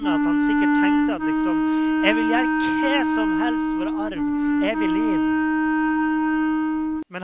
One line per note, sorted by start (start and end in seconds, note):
0.00 1.16 D4
1.16 4.10 D#4
4.12 4.70 D4
4.70 7.03 D#4